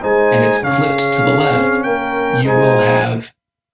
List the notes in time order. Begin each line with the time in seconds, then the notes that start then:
0.00 G#3 D#4 C5 G#5
0.62 C#3 C#4 G#4 F5
1.23 C#4
1.55 C4
1.82 A#3 A#4 G5
2.43 G#3 D#4 C5 G#5